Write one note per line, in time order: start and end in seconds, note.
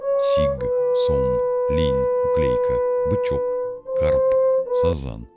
0.00 0.55 C#5
0.57 3.85 B4
3.85 4.66 C5
4.66 4.93 B4